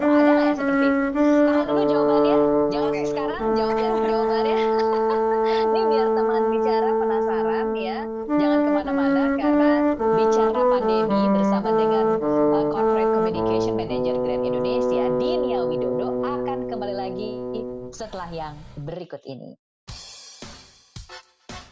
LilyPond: \new Staff \with { instrumentName = "bassoon" } { \time 4/4 \tempo 4 = 107 d'4 cis'4 d'4 d4~ | d2 a2~ | a1~ | a2~ a8. d'4 cis'16~ |
cis'8. d'4 a4 b8 a8 g16~ | g8. a4 d4 a4 a,16~ | a,8. b,2.~ b,16~ | b,1 | }